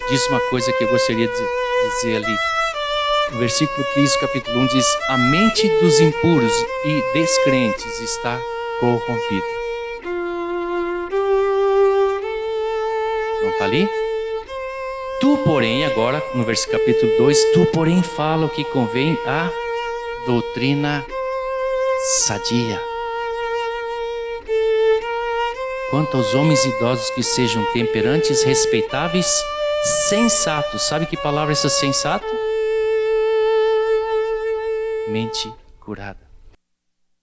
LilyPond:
\new Staff \with { instrumentName = "violin" } { \time 4/4 \tempo 4 = 54 b'8 c''8 b'4 e''8 d''8 cis''4 | d''8 e''8 a'8 ais'8 c''4 ais'4~ | ais'4 f'4 g'4 a'4~ | a'4 c''2 a'4 |
ais'2. c''4 | ais'2 a'8 ais'8 c''4~ | c''8 ais'8 a'4 d''2 | cis''4 a'2. | }